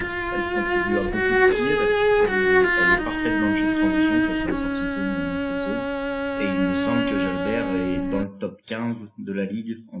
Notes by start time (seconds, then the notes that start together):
0.00 F4
1.12 F#4
1.51 G#4
2.27 F#4
2.64 F4
2.98 D#4
4.50 C#4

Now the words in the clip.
elle contribue à beaucoup de tirs, elle, elle, est parfaite dans le jeu de transition, que ce soit en sortie de zone ou en entrée de zone. Et il me semble que Jalbert est dans le top 15 de la ligue en